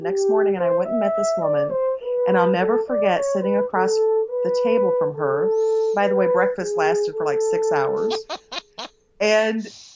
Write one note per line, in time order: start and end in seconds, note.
0.00 0.57 G4
0.57 0.85 C5
0.85 1.42 E5
1.42 1.70 D5
1.70 1.98 C5
2.01 2.58 B4
2.58 2.87 A4
2.88 3.15 D5
3.15 3.41 C#5
3.41 3.69 B4
3.73 4.28 A4
4.28 5.13 B4
5.14 5.99 A4
5.99 6.56 B4
6.58 7.11 G#4
7.11 8.26 A4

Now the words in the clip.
next morning and I went and met this woman, and I'll never forget sitting across the table from her. By the way, breakfast lasted for like six hours, and